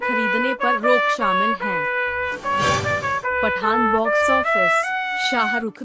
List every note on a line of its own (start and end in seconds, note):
0.01 0.59 B4
0.59 0.79 C#5
0.82 1.19 D5
1.19 1.59 C#5
1.60 2.41 B4
2.43 2.83 C#5
2.83 3.01 D5
3.01 3.21 C#5
3.23 3.61 B4
3.61 4.02 A4
4.04 4.44 D5
4.44 4.83 E5
4.83 5.63 F#5